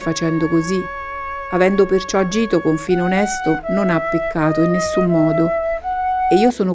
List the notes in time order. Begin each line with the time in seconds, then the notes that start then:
0.00 C#5
2.88 F#5
3.62 E5
4.35 D#5
5.08 E5
5.81 F#5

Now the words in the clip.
facendo così. Avendo perciò agito con fine onesto, non ha peccato in nessun modo, e io sono